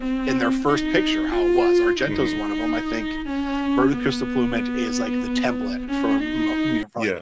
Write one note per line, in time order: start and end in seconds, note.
0.00 0.65 C4
0.68 1.31 D#4
1.31 1.96 F4
1.96 3.25 D#4
3.25 3.90 C#4
3.92 5.88 B3
5.88 6.20 C#4
6.20 6.83 D#4